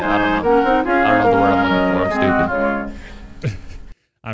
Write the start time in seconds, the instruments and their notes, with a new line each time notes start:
0.00 bassoon G#3, clarinet D#4, oboe C5, flute G#5
0.42 bassoon A#3, clarinet C#4, oboe A#4, flute F#5
0.63 bassoon C4, clarinet D#4
0.83 bassoon C#4, clarinet F4, oboe G#4, flute F5
1.04 bassoon C4, clarinet D#4
1.22 bassoon A#3, clarinet C#4, oboe A#4
1.45 bassoon G#3
1.67 bassoon F#3, flute D#5
2.08 bassoon G#3, clarinet C4, oboe G#4
2.27 oboe F#4
2.46 bassoon C#3, clarinet G#3, oboe F4, flute C#5